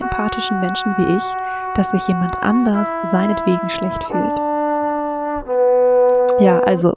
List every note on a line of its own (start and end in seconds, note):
0.00 2.73 F#4
2.73 4.10 E4
4.12 5.45 D4
5.45 6.81 B3